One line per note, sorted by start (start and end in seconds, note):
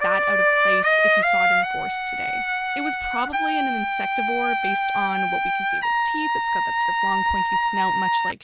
0.00 0.83 D5
0.83 1.22 D#5
1.22 1.62 F5
1.62 3.29 F#5
3.32 5.81 G5
5.81 8.31 A#5